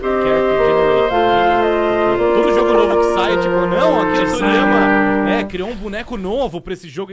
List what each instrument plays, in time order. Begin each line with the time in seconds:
0.00 bassoon C4, clarinet G4, oboe C5, flute D#5
0.57 bassoon A#3
1.09 bassoon A3, clarinet F4, flute F5
1.62 flute D#5
2.17 bassoon A#3, flute D5
2.73 oboe A#4
3.27 bassoon F3, flute C5
3.82 clarinet D#4, oboe A4
4.37 bassoon G3, clarinet D4, oboe G4, flute A#4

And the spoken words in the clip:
Character Generator, né? Hum. Porque todo jogo novo que sai é tipo, não, Akira Design Toriyama do- é, criou um boneco novo pra esse jogo.